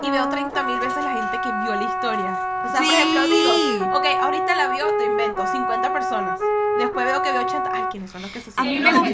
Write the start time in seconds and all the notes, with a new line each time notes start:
0.00 C#4
0.53 F#4
3.29 G#4
3.79 F#4
4.81 G#4
5.35 F#4
6.40 G#4
6.92 F#4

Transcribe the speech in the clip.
y veo 30 mil veces la gente que vio la historia. O sea, Sí. por ejemplo, digo, ok, ahorita la vio, te invento, 50 personas. Después veo que veo 80. Ay, ¿quiénes son los que se A Y mí me siguen?